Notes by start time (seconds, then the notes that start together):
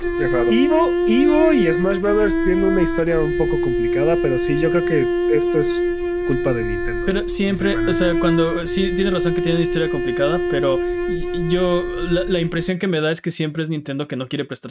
0.00 F4
2.04 E4
3.07 F4
7.60 E4
8.64 F4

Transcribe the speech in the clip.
Qué raro. Evo, Evo y Smash Brothers tienen una historia un poco complicada, pero sí, yo creo que esto es culpa de Nintendo. Pero siempre, o sea, cuando sí tienes razón que tiene una historia complicada, pero yo la, la impresión que me da es que siempre es Nintendo que no quiere prestar